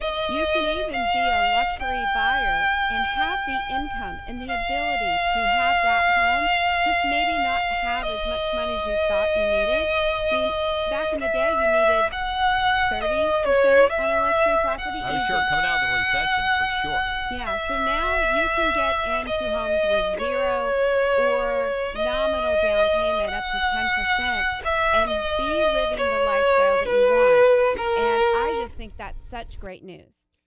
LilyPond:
\new Staff \with { instrumentName = "violin" } { \time 4/4 \tempo 4 = 67 dis''4 f''4 g''2~ | g''4 f''2.~ | f''4 dis''2.~ | dis''8 e''4 fis''4 dis''8 cis''8 e''8~ |
e''8 fis''2. e''8~ | e''4. dis''4 cis''4.~ | cis''8 dis''4. fis''4. e''8 | dis''4 cis''4 b'4 ais'4 | }